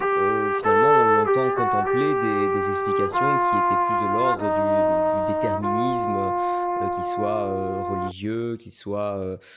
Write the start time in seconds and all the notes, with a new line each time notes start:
0.00 G4
0.63 A4
1.26 G4
1.56 F#4
1.85 G4
3.13 F4
4.38 D#4
5.61 F4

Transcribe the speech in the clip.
euh, finalement, ont longtemps contemplé des, des, explications qui étaient plus de l'ordre du, du, déterminisme, euh, qui soit euh, religieux, qui soit, euh,